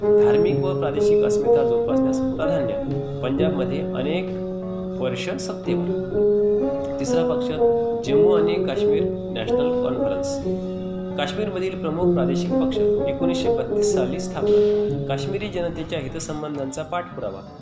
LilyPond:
\new Staff \with { instrumentName = "tuba" } { \time 4/4 \tempo 4 = 125 gis4 cis4 gis4 ais4 | c'4 cis'4 cis4 fis4~ | fis2.~ fis8. f16~ | f16 fis8 gis4 cis'4 b4 ais16~ |
ais8. gis4 fis8 gis8 fis4 b16~ | b8. cis'4 fis2~ fis16~ | fis4 f4 c'8 gis8 cis'8 c'8 | ais8 gis8 fis4 gis4 cis4 | }